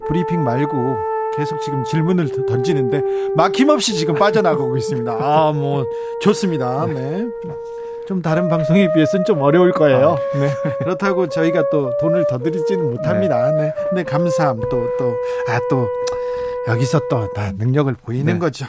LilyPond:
\new Staff \with { instrumentName = "horn" } { \time 4/4 \tempo 4 = 109 a'1 | g'2. a'4~ | a'2 ais'2~ | ais'2. dis''4~ |
dis''4 cis''2. | c''8 cis''4 d''4 ais'4 dis''8~ | dis''4 d''8 c''4 b'4.~ | b'1 | }